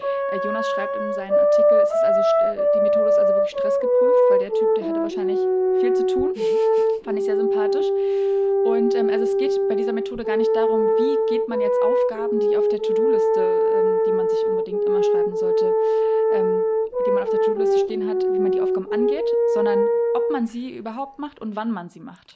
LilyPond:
\new Staff \with { instrumentName = "horn" } { \time 4/4 \tempo 4 = 94 cis''2 d''4 e''4 | d''4. cis''8 b'4 a'8 e'8 | fis'2 a'4 g'4~ | g'1 |
a'2 b'4 gis'4 | a'2. gis'4 | a'2~ a'8 b'8 a'8 g'8 | fis'4. gis'8 ais'2 | }